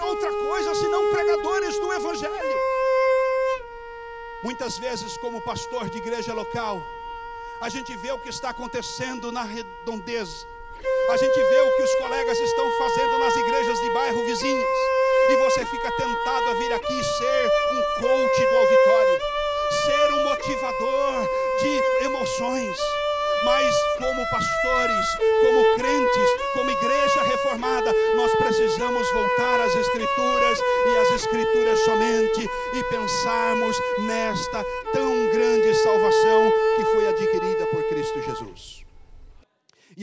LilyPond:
\new Staff \with { instrumentName = "violin" } { \time 4/4 \tempo 4 = 50 gis'2 c''4 ais'4~ | ais'1~ | ais'4 c''4 ais'2 | c''4 ais'4 d''4 c''4 |
d''4 c''2 d''4 | e''4 a'8 b'8 cis''4 a'4 | b'4 cis''8 b'8 a'4 b'4~ | b'4 a'2. | }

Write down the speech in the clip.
outra coisa senão pregadores do evangelho. Muitas vezes, como pastor de igreja local, a gente vê o que está acontecendo na redondeza. A gente vê o que os colegas estão fazendo nas igrejas de bairro vizinhas. E você fica tentado a vir aqui ser um coach do auditório, ser um motivador de emoções mas como pastores, como crentes, como igreja reformada, nós precisamos voltar às Escrituras e às Escrituras somente e pensarmos nesta tão grande salvação que foi adquirida por Cristo Jesus. E